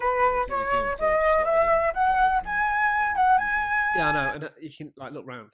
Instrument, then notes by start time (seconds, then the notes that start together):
flute
0.00 B4
0.49 C#5
0.98 D#5
1.44 E5
1.93 F#5
2.45 G#5
3.16 F#5
3.38 G#5